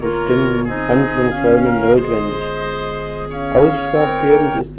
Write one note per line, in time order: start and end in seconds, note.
0.00 0.66 A#3
0.00 0.66 F4
0.00 0.63 A#4
0.00 0.66 C#5
0.63 1.32 C4
0.63 1.32 D#4
0.63 1.62 G#4
0.63 1.30 D#5
1.30 1.96 C#4
1.30 1.97 C#4
1.30 1.96 F5
1.64 1.96 A#4
1.96 3.28 G#3
1.96 3.94 G#4
1.96 3.28 C5
1.96 3.29 D#5
3.29 3.92 C#4
3.29 4.61 C#5
3.29 3.95 F5
3.92 4.25 C4
3.92 4.61 A#4
3.92 4.61 G5
4.27 4.60 A#3